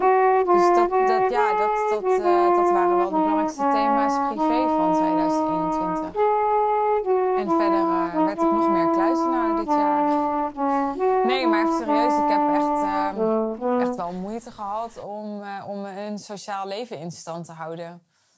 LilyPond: \new Staff \with { instrumentName = "saxophone" } { \time 4/4 \tempo 4 = 137 fis'4 f'4 fis'4 gis'4~ | gis'8 fis'8 f'2 dis'4 | cis'2 dis'2~ | dis'2 gis'2 |
fis'4 e'4. dis'8 e'4~ | e'2 d'2 | cis'4 fis'4 e'4 d'4~ | d'2 a4 b4 | }